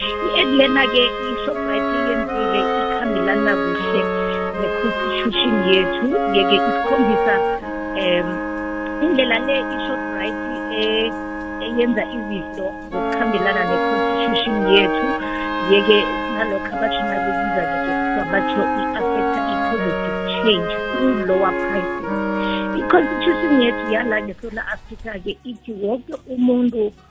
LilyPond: <<
  \new Staff \with { instrumentName = "flute" } { \time 4/4 \tempo 4 = 79 dis''2 e''4 fis''4 | e''8 dis''2~ dis''8 cis''4 | f''4 g''4 gis''2~ | gis''1~ |
gis''4 f''2 g''4 | gis''2 f''4. fis''8 | gis''4 fis''8 f''8 dis''2 | cis''2 c''2 | }
  \new Staff \with { instrumentName = "oboe" } { \time 4/4 c''2 cis''4 dis''4 | cis''2 c''4 gis'4 | cis''2 c''2~ | c''1~ |
c''4 cis''2~ cis''16 ais'16 cis''8 | c''2 gis'2~ | gis'4 cis''4.~ cis''16 ais'16 c''4 | gis'4 ais'4 gis'2 | }
  \new Staff \with { instrumentName = "clarinet" } { \time 4/4 gis'2. a'4 | gis'4 a'4 gis'8 fis'8 f'4 | gis'4 ais'4 dis'2~ | dis'1~ |
dis'4 cis'8 gis'8 cis'4 dis'4~ | dis'2 cis'2 | dis'4 cis'4 ais'4 gis'8 fis'8 | f'4 dis'2. | }
  \new Staff \with { instrumentName = "bassoon" } { \time 4/4 gis2 cis'4 c'4 | cis'4 fis4 gis4 cis4 | cis'4 ais4 gis2~ | gis1~ |
gis4 a4 ais4 dis4 | gis2 cis4 cis'4 | c'4 ais8 gis8 fis4 gis4 | cis4 g4 gis2 | }
>>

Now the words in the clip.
I-ad lena-ke i-shoprite eyenzile ikhambelana kuhle ne-constitution yethu. Yeke isikhombisa um indlela le i-shoprite eh eyenza izinto ngokukhambelana ne-constitution yethu. Yeke nalokho abatsho nakubiza ngesikhuwa batsho i-affecta i-positive change through lower prices. I-constitution yethu yala ngesola africa-ke ithi wonke umuntu